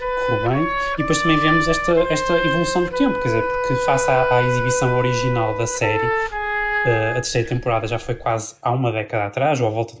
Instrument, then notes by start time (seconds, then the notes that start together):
oboe
0.00 B4
0.51 C#5
0.98 D5
1.96 C5
2.91 B4
5.81 A4
6.30 G#4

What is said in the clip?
correu bem. E depois também vemos esta, esta evolução do tempo, quer dizer, porque face à, à exibição original da série, Uh, a terceira temporada já foi quase há uma década atrás, ou à volta de